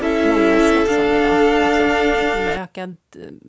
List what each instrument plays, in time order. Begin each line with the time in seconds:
0.00 cello C#4, viola E4, violin A4 E5
0.87 cello D4, viola D4, violin F5